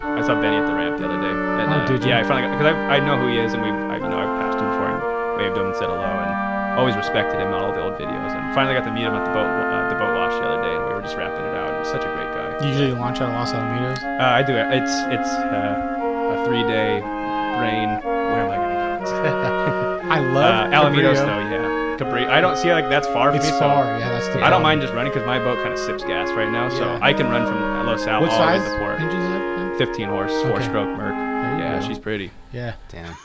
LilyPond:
<<
  \new Staff \with { instrumentName = "flute" } { \time 4/4 \tempo 4 = 60 a'4 d''4 ais'2 | c''4 d''2 dis''4~ | dis''2 d''4 dis''4~ | dis''2 f''2~ |
f''8 fis''8 gis''8 fis''8 f''4 dis''4 | gis''2 fis''4 f''4 | dis''2 cis''4 dis''8 cis''8 | c''4 ais'2 gis'4 | }
  \new Staff \with { instrumentName = "oboe" } { \time 4/4 fis'4 a'4 g'2 | f'2 g'2 | gis'4 f'2 g'4~ | g'4 gis'2. |
ais'4 c''4 cis''8 c''8 ais'4 | gis'8 ais'8 c''8 cis''8 dis''4 cis''4~ | cis''4 c''4 gis'4 ais'4 | gis'2 g'4 gis'4 | }
  \new Staff \with { instrumentName = "clarinet" } { \time 4/4 d'2. dis'4 | c'4 ais2. | c'2 ais2~ | ais4 c'4 cis'2~ |
cis'4 dis'4 cis'8 f'8 fis'4 | f'4 dis'4 gis'2 | ais'4 gis'8 fis'8 f'4 dis'4~ | dis'4 f'4 dis'8 cis'8 c'4 | }
  \new Staff \with { instrumentName = "bassoon" } { \time 4/4 d4 fis4 g2 | a4 ais4 g4 dis4 | gis4 a4 ais4 dis4~ | dis4 gis4 cis'4 c'4 |
ais4 gis4 ais8 gis8 fis4 | f8 fis8 gis8 ais8 c'4 cis'4 | fis4 gis4 cis4 g4 | gis4 cis4 dis4 gis4 | }
>>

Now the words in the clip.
I saw Benny at the ramp the other day. And, Oh, uh, did you? Yeah, I finally because I I know who he is, and we've I, you know I've passed him before and waved him and said hello, and always respected him on all the old videos, and finally got to meet him at the boat uh, the boat wash the other day, and we were just wrapping it out, and such a great guy. Usually you launch out of Los Alamitos. Uh, I do it. It's it's uh, a three day brain. Where am I going to go? on I love uh, Alamitos though, yeah. Cabri. I don't see like that's far from It's me. so far. Yeah, that's the. I don't mind just running because my boat kind of sips gas right now, so Yeah. I can run from Los Al What all the way to the port. engines up? again? 15 horse, four Okay. stroke Merc. There you yeah, go. she's pretty. Yeah, Damn.